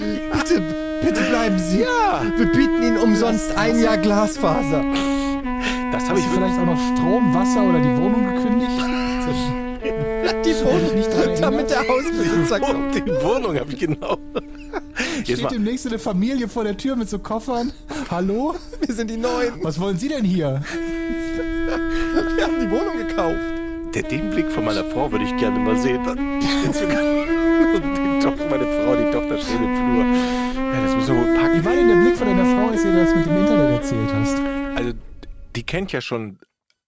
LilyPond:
\new Staff \with { instrumentName = "viola" } { \time 4/4 \tempo 4 = 55 dis'2 e'4 dis'4 | cis'4 b2.~ | b4 a2 e'8 cis'8 | d'1~ |
d'2. e'4~ | e'2 dis'4 b4 | cis'8 d'8 e'8 cis'8 d'4 b4 | c'8 e'8 f'8 b8 e'8 d'8 cis'4 | }